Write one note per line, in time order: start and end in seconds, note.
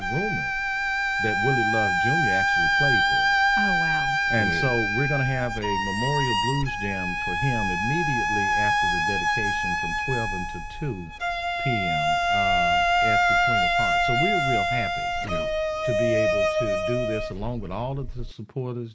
0.00 5.59 G5
5.62 6.63 A#5
6.65 11.19 G#5
11.19 15.26 F5
15.28 17.32 D#5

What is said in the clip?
rumored that Willie Love Jr. actually played there. Oh wow. And so we're going to have a memorial blues jam for him immediately after the dedication from 12 until 2 p.m. Uh, at the Queen of Hearts. So we're real happy Yeah. to be able to do this along with all of the supporters,